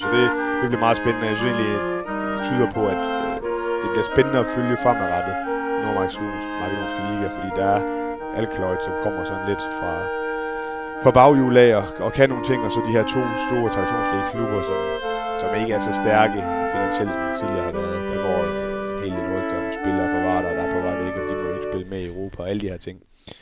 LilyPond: <<
  \new Staff \with { instrumentName = "flute" } { \time 4/4 \tempo 4 = 88 ais'4 c''4 d''4 dis''8 g''8 | f''4 cis''4 dis''4 f''4 | g''4 gis''4 f''2 | g''1~ |
g''4. gis''8 ais''4 gis''4 | g''4 e''4 f''4 g''4 | f''4 e''4 d''2 | e''4 fis''4 e''8 d''4. | }
  \new Staff \with { instrumentName = "oboe" } { \time 4/4 f'8 g'8 gis'2 ais'4 | c''4 ais'4. gis'4. | ais'4 c''2 ais'4~ | ais'1~ |
ais'2. c''4 | d''4 c''2 b'4 | a'4 g'8 a'8 b'2 | a'1 | }
  \new Staff \with { instrumentName = "clarinet" } { \time 4/4 d'4 dis'4 f'4 dis'8 d'8 | c'4 f'4 dis'4 cis'4~ | cis'4 dis'2 d'4 | dis'1~ |
dis'2 f'4 dis'4 | d'4 g'4 a'4 d'4 | c'8 d'8 e'8 f'8 g'2 | e'4 d'4 cis'4 fis'4 | }
  \new Staff \with { instrumentName = "bassoon" } { \time 4/4 ais4 gis4 g8 f8 g4 | a4 ais4 c'4 cis'4 | ais4 gis2 ais4 | dis1 |
dis'2 d'4 c'4 | b4 c'8 ais8 a4 g4 | a8 b8 c'4 g2 | cis'4 d'4 a4 d4 | }
>>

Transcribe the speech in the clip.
Så det, det bliver meget spændende. Jeg synes egentlig, det, det tyder på, at øh, det bliver spændende at følge fremadrettet den nordmakedonske liga, fordi der er Alkaloid, som kommer sådan lidt fra, fra baghjul af og, og kan nogle ting, og så de her to store traditionsrige klubber, som, som ikke er så stærke finansielt, som de tidligere har været. Der går øh, en hel del rygter om spillere for Vardar, der er på vej væk, og de må jo ikke spille med i Europa og alle de her ting.